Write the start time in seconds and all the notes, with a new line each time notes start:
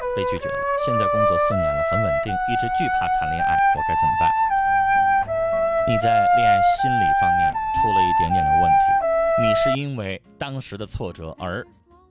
0.00 B4
0.40 C#5
0.77 D5
1.50 E5
2.26 F#5
3.38 G5
3.76 A5
4.49 G5
5.26 E5
6.01 F5
6.77 G5
7.53 A5
8.29 G5
9.01 E5